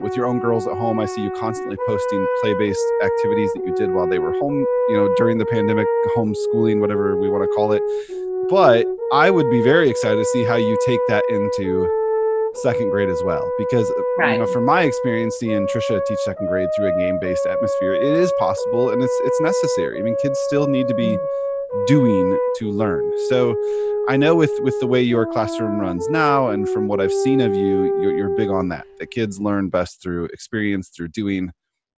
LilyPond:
\new Staff \with { instrumentName = "horn" } { \time 4/4 \tempo 4 = 67 fis'2 b'4 ais'4 | fis'4 b'4 ais'4 gis'4~ | gis'4 fis'4 ais'4 b'4~ | b'4 a'4 b'2~ |
b'4~ b'16 cis''4 dis''4 cis''8.~ | cis''8. b'4. cis''4.~ cis''16~ | cis''16 b'4 gis'2~ gis'8. | e'4 a'8 fis'8 g'2 | }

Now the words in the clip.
With your own girls at home, I see you constantly posting play-based activities that you did while they were home, you know, during the pandemic, homeschooling, whatever we want to call it. But I would be very excited to see how you take that into second grade as well because right. Uh, you know from my experience seeing trisha teach second grade through a game-based atmosphere it is possible and it's it's necessary i mean kids still need to be mm. doing to learn so i know with with the way your classroom runs now and from what i've seen of you you're, you're big on that the kids learn best through experience through doing